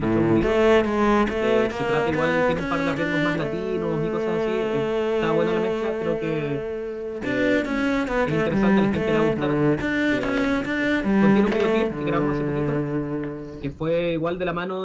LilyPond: \new Staff \with { instrumentName = "cello" } { \time 4/4 \tempo 4 = 141 a,4 a4 gis4 a4 | ais4 b4 cis'4 d'4 | a1~ | a1~ |
a4 d'4 cis'4 b8 a8 | g4 a4 d4 d'4 | cis'4 d'4 g4 a4 | d1 | }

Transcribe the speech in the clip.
los shows en vivo. Eh, se trata igual, tiene un par de ritmos más latinos y cosas así. Eh, está buena la mezcla, creo que es interesante, a la gente le va a gustar. contiene un videoclip que grabamos hace poquito que fue igual de la mano